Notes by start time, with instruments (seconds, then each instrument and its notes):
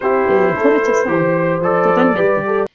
0.00 tuba C4, trombone E4, horn G4, trumpet C5
0.27 tuba B3
0.55 tuba A3, horn A4
0.84 horn B4
1.06 tuba E3, trombone G4, horn C5
1.60 tuba F3, trombone A4, trumpet D5
2.15 tuba G3, trombone G4, horn B4
2.46 horn A4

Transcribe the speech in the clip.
eh, fue rechazada totalmente.